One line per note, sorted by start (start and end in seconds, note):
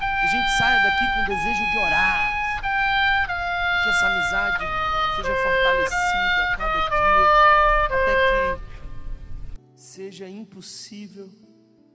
0.00 1.29 G5
1.29 2.61 G#5
2.62 3.28 G5
3.28 4.59 F5
4.59 5.23 D#5
5.23 5.89 C5
5.90 6.56 F5
6.59 6.90 D#5
6.90 7.89 D5
7.89 8.55 C5